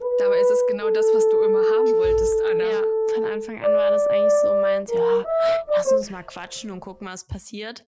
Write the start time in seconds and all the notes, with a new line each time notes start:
0.00 B4
0.80 A4
3.61 D5
4.88 A#4
5.24 E5
5.68 D5
5.84 C5